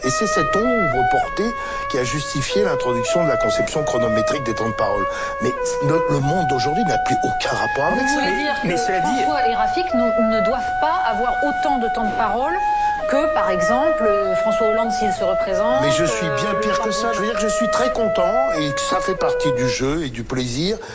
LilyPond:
\new Staff \with { instrumentName = "flute" } { \time 4/4 \tempo 4 = 97 dis''4 e''8 fis''8 cis''2 | b'4 e''4 dis''4 cis''4~ | cis''4 b'4 fis''2 | gis''2 fis''2 |
e''4 fis''2. | gis''4 dis''2 e''4 | fis''8 e''8 dis''4 cis''2 | dis''4 e''4 cis''4 b'4 | }